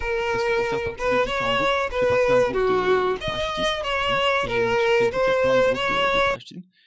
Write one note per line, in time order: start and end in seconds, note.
0.00 0.95 A#4
0.98 1.26 B4
1.26 1.90 C#5
1.91 2.53 B4
2.53 3.17 F#4
3.20 3.83 D#5
3.83 4.47 C#5
4.47 5.11 A#4
5.11 5.74 C5
5.74 6.36 C#5